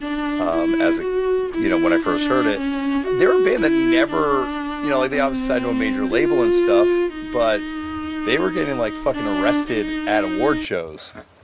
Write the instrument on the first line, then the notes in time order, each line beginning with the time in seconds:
viola
0.00 D4
0.52 E4
0.99 F#4
1.54 E4
2.03 D4
2.54 C#4
3.03 F#4
3.57 E4
4.07 D4
5.10 C4
6.10 F4
7.09 D#4
9.14 D4
9.67 D#4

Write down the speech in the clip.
Um, as a, you know, when I first heard it, they're a band that never, you know, like they obviously signed to a major label and stuff, but they were getting like fucking arrested at award shows.